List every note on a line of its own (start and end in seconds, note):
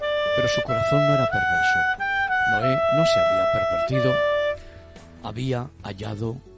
0.00 0.65 D5
0.67 1.30 E5
1.30 1.96 F#5
1.98 2.28 G5
2.28 2.60 F#5
2.60 3.91 E5
3.91 4.56 D5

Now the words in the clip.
Pero su corazón no era perverso. Noé no se había pervertido había hallado